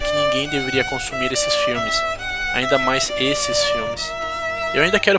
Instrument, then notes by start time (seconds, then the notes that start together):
violin
0.00 D5
0.44 F#5
1.11 E5
1.33 D5
1.74 E5
2.18 F#5
2.61 E5
3.08 D5
3.97 E5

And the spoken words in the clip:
que ninguém deveria consumir esses filmes, ainda mais esses filmes. Eu ainda quero